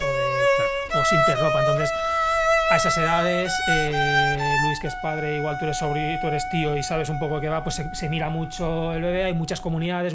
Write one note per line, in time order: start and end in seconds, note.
0.00 0.89 C#5
0.90 1.35 E5
1.35 1.78 D#5
1.78 3.44 E5
3.44 3.89 F#5
3.92 4.37 G5
4.38 4.83 A5
4.83 9.86 F#5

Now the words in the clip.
o, de, o simple ropa. Entonces, a esas edades, eh, Luis, que es padre, igual tú eres sobrino, tú eres tío y sabes un poco qué va, pues se, mira mucho el bebé, hay muchas comunidades,